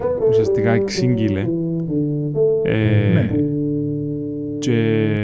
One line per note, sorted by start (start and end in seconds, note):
0.00 0.19 B3
0.19 0.43 A3
0.44 0.91 G3
0.95 1.42 F#3
1.42 1.87 E3
1.87 2.34 D3
2.34 2.80 A3
2.82 3.29 A2
3.29 5.17 D3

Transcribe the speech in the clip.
ουσιαστικά εξήγηλε ε, ναι. και